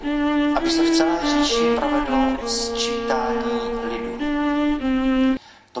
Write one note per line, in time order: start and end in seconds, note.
0.03 0.60 D4
0.60 1.20 E4
1.21 1.49 D4
1.49 1.79 A#3
1.82 2.06 D4
2.06 2.36 C4
2.41 4.19 A#3
4.19 4.79 D4
4.80 5.37 C4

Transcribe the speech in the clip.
aby se v celé říši provedlo sčítání lidu. To